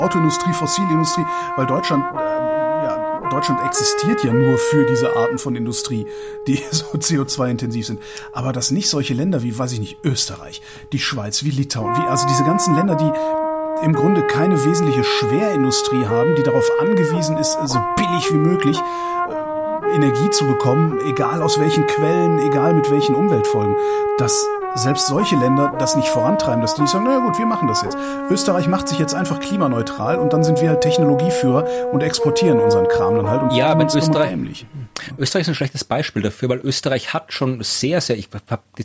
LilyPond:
\new Staff \with { instrumentName = "trombone" } { \time 4/4 \tempo 4 = 56 f'2 dis'4 f'8 gis'8 | ais'4 gis'2.~ | gis'2. f'4 | dis'4 gis'2 ais'4 |
dis'8 f'8 g'8 f'8 dis'8 gis'4 g'8 | gis'2. fis'8 f'8 | dis'4 f'4 cis'2 | b2 ais4 dis'4 | }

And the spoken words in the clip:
Autoindustrie, Fossilindustrie, weil Deutschland, äh, ja, Deutschland existiert ja nur für diese Arten von Industrie, die so CO2-intensiv sind. Aber dass nicht solche Länder wie, weiß ich nicht, Österreich, die Schweiz, wie Litauen, wie, also diese ganzen Länder, die im Grunde keine wesentliche Schwerindustrie haben, die darauf angewiesen ist, so billig wie möglich äh, Energie zu bekommen, egal aus welchen Quellen, egal mit welchen Umweltfolgen. Das selbst solche Länder das nicht vorantreiben, dass die nicht sagen, na gut, wir machen das jetzt. Österreich macht sich jetzt einfach klimaneutral und dann sind wir halt Technologieführer und exportieren unseren Kram dann halt und ja, aber Österreich, Österreich ist ein schlechtes Beispiel dafür, weil Österreich hat schon sehr, sehr, ich habe die